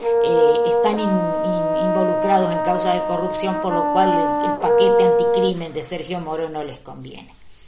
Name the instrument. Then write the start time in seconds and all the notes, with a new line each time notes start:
trombone
0.00 A#3
0.93 D#4
3.68 D4
4.61 A#3